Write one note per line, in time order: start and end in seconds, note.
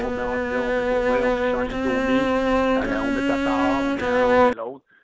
0.00 1.70 B3
1.70 2.83 C4
2.85 3.98 C#4
4.00 4.53 B3